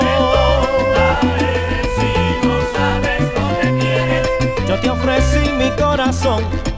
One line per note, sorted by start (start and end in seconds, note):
0.00 0.58 D5
0.59 1.13 C5
1.13 3.44 B4
3.46 4.61 C5
4.62 5.77 D5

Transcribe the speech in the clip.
Eres si no sabes lo que quieres. Yo te ofrecí mi corazón